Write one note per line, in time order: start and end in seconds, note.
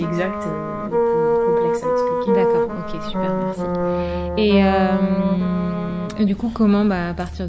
0.00 0.90 G#3
0.90 1.80 A#3
1.80 2.25 B3
2.25 2.67 A#3
2.67 3.11 G#3
3.13 3.55 F#3
3.55 4.45 F3
4.48 5.37 G3
5.37 6.27 G#3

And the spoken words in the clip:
exact est plus complexe à expliquer. D'accord, ok, super, merci. Et, euh, du coup, comment, bah, à partir